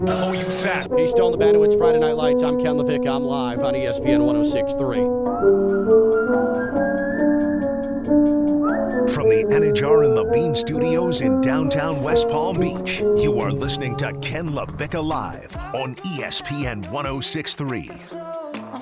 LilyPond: \new Staff \with { instrumentName = "tuba" } { \time 4/4 \tempo 4 = 134 fis2 b8 ais8 gis4 | ais4 b2. | cis'4 d'4 cis'4 b4 | g4 a4 b4 cis'4 |
d'4 cis'4 d'4. cis'8 | b8 a8 gis4 a4 ais4 | b4 c'4 cis'4 ais4 | fis4 gis4 cis2 | }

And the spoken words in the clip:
Oh, you fat. He's still in the. It's Friday Night Lights. I'm Ken LaVicka. I'm live on ESPN 1063. From the Anidjar and Levine Studios in downtown West Palm Beach, you are listening to Ken LaVicka Live on ESPN 1063.